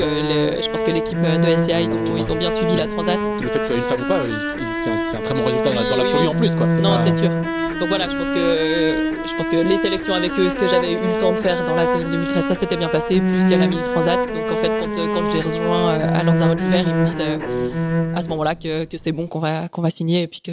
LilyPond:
\new Staff \with { instrumentName = "cello" } { \time 4/4 \tempo 4 = 105 d4 a4 e4 a,4 | a4 gis4 a8 b8 cis'8 d'8 | e'4 a4 b4 e4~ | e4 e'8 dis'8 cis'4 dis'4 |
e'4. dis'8 cis'8 b8 a4 | b4 cis'4 ais4 fis4 | b4 a4 gis4 a4 | e4 fis8 e8 dis8 b,8 e4 | }